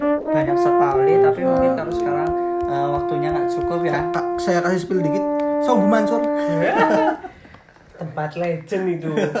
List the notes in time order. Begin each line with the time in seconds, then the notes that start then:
0.00 D4
0.25 D#4
0.46 F4
0.91 G4
1.36 C4
1.81 F4
4.93 D4
6.72 D#4